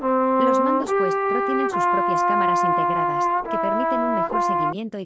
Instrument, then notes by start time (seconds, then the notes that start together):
trombone
0.00 C4
0.86 G4
1.72 F4
3.44 E4
4.32 F4